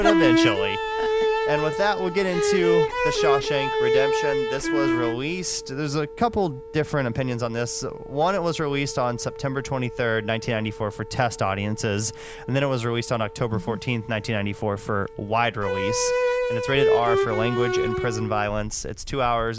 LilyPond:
\new Staff \with { instrumentName = "violin" } { \time 4/4 \tempo 4 = 104 e'4 a'2. | gis'8 a'8 b'8 gis'8 a'2 | e'4 a'2.~ | a'1~ |
a'1~ | a'1~ | a'2. b'4~ | b'4 a'8 g'8 fis'2 | }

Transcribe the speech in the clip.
it eventually. And with that, we'll get into the Shawshank Redemption. This was released. There's a couple different opinions on this. One, it was released on September 23rd, 1994, for test audiences. And then it was released on October mm-hmm. 14th, 1994, for wide release. And it's rated R for language and prison violence. It's two hours